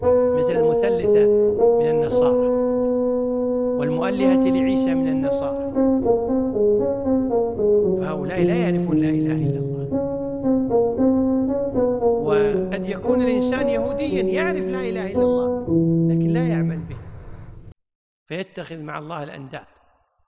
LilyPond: \new Staff \with { instrumentName = "tuba" } { \time 4/4 \tempo 4 = 115 b4 ais4 gis4 ais4 | b1 | c'2 cis'4 c'8 ais8 | c'8 gis8 cis'8 c'8 ais8 gis8 fis4 |
f4 dis4 cis4 cis'4 | c'8 ais8 c'4 cis'8 b8 ais8 gis8 | fis4 b4 cis'4 fis4~ | fis4 b4 e2 | }